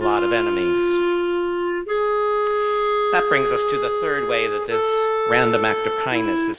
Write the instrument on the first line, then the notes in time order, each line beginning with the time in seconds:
clarinet
0.00 F4
1.86 G#4
4.69 A4
6.11 E4